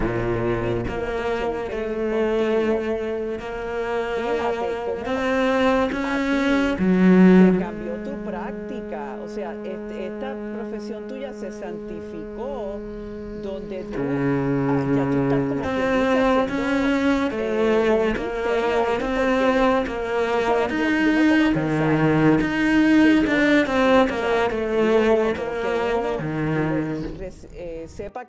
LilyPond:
\new Staff \with { instrumentName = "cello" } { \time 4/4 \tempo 4 = 71 ais,4 ais4 a2 | ais2 c'4 cis'4 | fis4 gis2.~ | gis1~ |
gis8 cis2 c'4 cis'8~ | cis'8 a4 ais4 c'4 ais8~ | ais8 dis'4 dis4 dis'4 d'8 | c'8 ais8 a4 ais4 dis4 | }